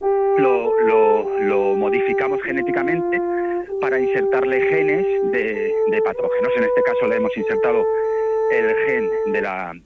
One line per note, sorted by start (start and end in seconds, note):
0.01 0.62 G4
0.62 1.21 A4
1.21 2.43 G4
2.44 3.67 F4
3.68 5.51 G4
5.52 6.14 A4
6.14 7.36 B4
7.36 9.48 A4